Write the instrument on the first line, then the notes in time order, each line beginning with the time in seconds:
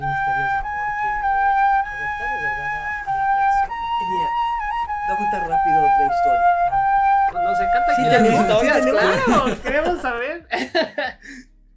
flute
0.00 G5
0.62 G#5
1.22 G5
1.82 G#5
3.05 G5
3.68 A#5
4.59 G#5
4.70 A#5
4.87 G#5
5.50 G5
6.08 F5
6.70 G5
7.33 F5
8.57 D#5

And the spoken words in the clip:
y Misterios de Amor que adopta de verdad a, a la persona. Y ¿no? mira, te voy a contar rápido otra historia. A ver. No- nos encanta Sí que tenemos, sí historias, tenemos. claro, queremos saber.